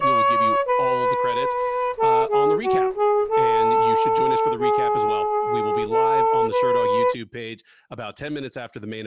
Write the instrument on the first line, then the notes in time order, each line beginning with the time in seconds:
saxophone
0.00 C#5
0.65 B4
1.97 A4
2.27 G#4
2.60 F#4
2.95 G#4
3.28 A4
4.57 G#4
5.88 A4
6.49 B4